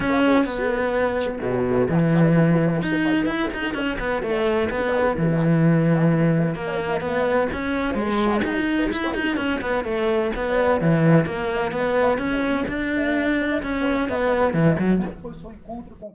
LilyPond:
\new Staff \with { instrumentName = "cello" } { \time 4/4 \tempo 4 = 128 cis'4 b2 b,4 | e2 dis'4 e'8 dis'8 | cis'8 b8 a4 b4 e4~ | e2 ais4 b4 |
cis'4 gis4 dis'4 e'8 dis'8 | cis'8 b8 a4 b4 e4 | ais4 b4 cis'4 d'4~ | d'4 cis'4 b4 e8 fis8 | }